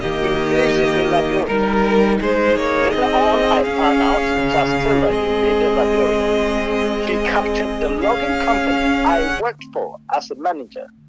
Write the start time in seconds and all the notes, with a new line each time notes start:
0.00 D#3 A#3 G4 D#5
1.46 G3 D#4 A#4
2.20 G#3 G#4 C5
2.56 A#3 C#5
2.90 C4 D#5
3.63 C#4 F5
4.37 C#3
5.07 G#3 C4 D#5
7.97 C#4 F5
9.08 F#5